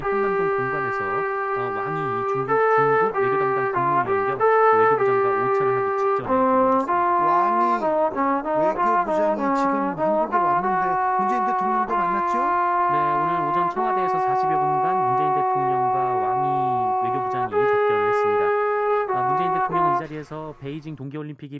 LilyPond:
\new Staff \with { instrumentName = "trombone" } { \time 4/4 \tempo 4 = 96 g'1 | a'4 g'4 f'8 g'8 a'4 | g'2 c'4 f'4~ | f'8 dis'8 cis'8 dis'8 f'8 dis'8 cis'4 |
dis'8 f'8 fis'2 f'4~ | f'2 fis'2~ | fis'1 | gis'2~ gis'8 fis'4 f'8 | }